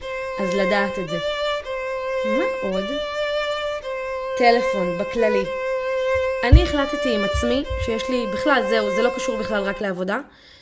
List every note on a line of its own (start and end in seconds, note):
0.01 1.07 C5
1.07 1.62 D5
1.64 2.71 C5
2.71 3.81 D5
3.82 5.16 C5
5.16 5.43 B4
5.43 6.52 C5
6.52 7.61 D5
7.64 9.81 C5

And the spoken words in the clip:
אז לדעת את זה. מה עוד? טלפון, בכללי. אני החלטתי עם עצמי שיש לי, בכלל זהו, זה לא קשור בכלל רק לעבודה.